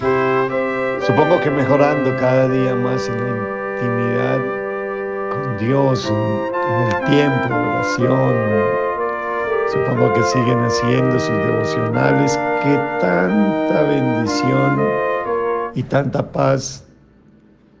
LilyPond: <<
  \new Staff \with { instrumentName = "trumpet" } { \time 4/4 \tempo 4 = 122 c''4 e''4 g''4 e''4~ | e''4 d''2.~ | d''1~ | d''16 ais''4 a''4 g''4 f''8.~ |
f''16 dis''2 d''4. dis''16~ | dis''16 f''8. dis''16 d''4 dis''4.~ dis''16~ | dis''16 f''2~ f''8. g''4~ | g''4 f''4 dis''4 cis''4 | }
  \new Staff \with { instrumentName = "horn" } { \time 4/4 g'4 c''4 d''4 c''4~ | c''4 b'2.~ | b'1~ | b'16 c''2~ c''8 ais'8 a'8 b'16~ |
b'16 c''2 ais'4.~ ais'16~ | ais'16 c''4 ais'2~ ais'8.~ | ais'1~ | ais'2 c''4 ais'4 | }
  \new Staff \with { instrumentName = "trombone" } { \time 4/4 e'4 g'2.~ | g'1~ | g'1~ | g'4~ g'16 f'4 e'4 f'8.~ |
f'16 g'4 f'2 g'8.~ | g'16 f'2 g'4.~ g'16~ | g'16 d'2~ d'8. dis'4~ | dis'4 f'2. | }
  \new Staff \with { instrumentName = "tuba" } { \time 4/4 c4 c'4 b4 c'4 | c4 g2.~ | g1~ | g16 e'4 f'4 c'4 d'8.~ |
d'16 c'8 ais8 a4 ais4 a8 g16~ | g16 a4 ais4 dis4.~ dis16~ | dis16 ais2~ ais8. dis'4~ | dis'4 d'4 a4 ais4 | }
>>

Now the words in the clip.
Supongo que mejorando cada día más en la intimidad con Dios, en el tiempo de oración. Supongo que siguen haciendo sus devocionales, que tanta bendición y tanta paz